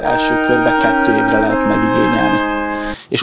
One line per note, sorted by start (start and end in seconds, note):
0.00 2.94 D#4
0.00 0.75 D#4
0.00 1.49 A#4
0.00 1.46 G5
0.77 1.46 C#4
1.46 2.19 C4
1.46 2.94 C5
1.46 2.94 G#5
2.21 2.94 G#3